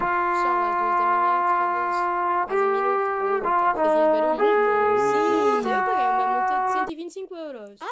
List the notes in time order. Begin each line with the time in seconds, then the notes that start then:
0.00 F4
2.48 G4
3.43 F4
3.75 D#4
4.38 G#4
5.63 F#4